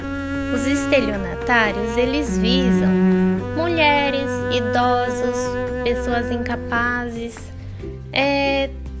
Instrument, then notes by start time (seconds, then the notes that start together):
cello
0.00 C#4
1.15 A#3
2.27 F#3
3.39 B3